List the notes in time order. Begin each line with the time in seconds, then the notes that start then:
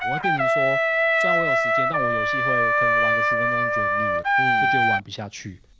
0.00 F#5
0.23 G5
0.38 E5
1.92 D5
4.24 G5